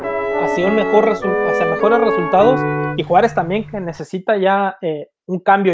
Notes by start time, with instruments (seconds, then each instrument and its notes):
0.00 tuba C#4, trombone E4, horn G#4, trumpet E5
0.31 trombone D4
0.60 tuba F#3, trombone C#4, horn A4
1.19 tuba G#3, trombone B3, horn B4, trumpet D5
1.76 tuba A3, trombone C#4, horn A4, trumpet C#5
2.37 tuba D3, trombone F#4, trumpet B4